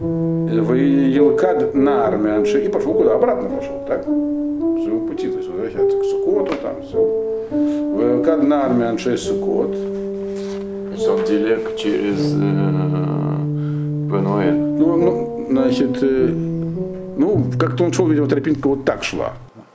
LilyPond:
\new Staff \with { instrumentName = "tuba" } { \time 4/4 \tempo 4 = 104 e2 a4 gis8 fis8 | gis4 a8 b8 cis'4 d'4 | e'4 fis'4 g'4 cis'4 | a4 d'2 fis4 |
g2. a4~ | a4 d2.~ | d4 d'4 ais4 b4 | e4 fis4 b,2 | }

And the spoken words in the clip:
Елкад на армианше и пошел куда? Обратно пошел, так? Своему пути, то есть возвращаться к Сукоту, там все. Елкад на армианше Сукот. Значит, он делег через э, Пенуэль. Ну, ну, значит, э, ну, как-то он шел, видимо, тропинка вот так шла.